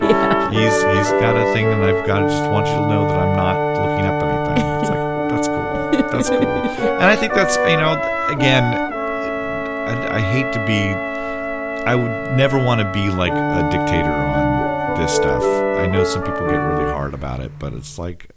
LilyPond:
<<
  \new Staff \with { instrumentName = "trumpet" } { \time 4/4 \tempo 4 = 113 a'4 d''4 e''2 | fis''1~ | fis''2.~ fis''8. g''16~ | g''8. fis''8 e''16 fis''16 d''4 e''4 fis''16~ |
fis''8. e''2.~ e''16~ | e''1~ | e''4 fis''2.~ | fis''4 e''4. d''4. | }
  \new Staff \with { instrumentName = "horn" } { \time 4/4 e'4 a'4 b'4 a'4~ | a'1~ | a'2.~ a'8. b'16~ | b'8. cis''4 b'4~ b'16 a'4~ |
a'1~ | a'1~ | a'1 | b'2 a'2 | }
  \new Staff \with { instrumentName = "trombone" } { \time 4/4 cis'4 d'2 cis'4 | d'1~ | d'1~ | d'8. cis'4 fis'4 e'4 d'16~ |
d'8. cis'2.~ cis'16~ | cis'1~ | cis'4 d'2.~ | d'2 cis'4 fis'4 | }
  \new Staff \with { instrumentName = "tuba" } { \time 4/4 g4 fis4 g4 a4 | d1~ | d4.~ d16 d'4 cis'4 b16~ | b8. ais4 b4 cis'4 d'16~ |
d'8. a2.~ a16~ | a1~ | a4 d2 d'8 cis'8 | b8 a8 g4 a4 d4 | }
>>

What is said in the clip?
Yeah. He's he's got a thing, and I've got to just want you to know that I'm not looking up anything. It's like that's cool. That's cool. And I think that's you know, again, I, I hate to be. I would never want to be like a dictator on this stuff. I know some people get really hard about it, but it's like